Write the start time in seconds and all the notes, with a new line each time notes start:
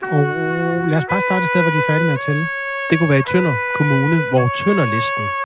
0.01 F#4
1.08 B4
2.15 C#5
3.26 B4
4.36 C#5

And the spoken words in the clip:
Og lad os bare starte et sted, hvor de er færdige med at tælle. Det kunne være i Tønder Kommune, hvor Tønderlisten